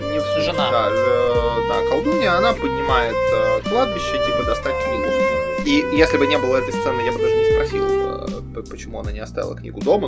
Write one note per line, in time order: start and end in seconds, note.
0.00 0.51 D5
0.52 1.29 C5
1.29 2.04 A#4
2.04 2.55 C5
2.58 3.09 A#4
3.09 3.60 C5
3.63 4.62 D5
4.62 5.65 C5
5.67 6.69 B4
6.69 7.17 A#4
7.17 7.69 A4
7.71 8.22 G4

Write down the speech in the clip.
Не в суть. Жена. Да, э, да, колдунья, она поднимает э, кладбище, типа, достать книгу. И если бы не было этой сцены, я бы даже не спросил, э, почему она не оставила книгу дома.